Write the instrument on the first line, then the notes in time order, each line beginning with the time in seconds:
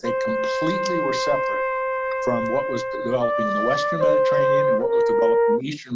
horn
0.03 C5
3.20 D5
4.00 C5
4.80 A#4